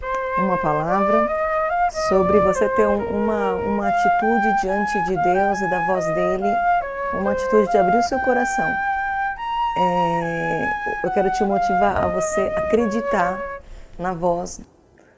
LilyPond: \new Staff \with { instrumentName = "flute" } { \time 4/4 \tempo 4 = 141 c''2 d''4 dis''4 | f''8 dis''8 d''4 c''4 ais'4~ | ais'4 f''4 g''4 gis''4 | f''8 g''8 gis''4 dis''4 f''4 |
cis''4 c''4 f''4 g''4~ | g''2 ais''2 | gis''2 fis''4 f''4 | dis''2 cis''2 | }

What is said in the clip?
uma palavra sobre você ter um, uma, uma atitude diante de Deus e da voz dele, uma atitude de abrir o seu coração. É, eu quero te motivar a você acreditar na voz